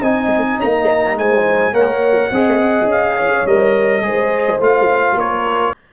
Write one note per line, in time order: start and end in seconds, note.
0.00 0.58 C4
0.00 1.73 D#4
0.00 1.14 D#5
0.00 0.59 G#5
0.60 1.17 A#3
0.60 1.17 A#5
1.17 1.73 G#3
1.17 1.72 C5
1.17 1.74 G#5
1.72 2.30 A#3
1.72 2.30 A#4
1.72 2.29 C#5
1.72 2.88 F#5
2.31 2.85 C4
2.31 3.47 G#4
2.31 3.16 D#5
2.85 3.42 C#4
2.91 3.46 F5
3.16 4.02 C#5
3.45 4.02 G3
3.45 4.01 A#4
3.45 4.60 D#5
4.01 4.59 G#3
4.01 4.59 G#4
4.01 5.17 C5
4.59 5.15 A3
4.59 5.73 F4
4.59 5.19 F5
5.15 5.72 A#3
5.15 5.73 A#4
5.15 5.73 C#5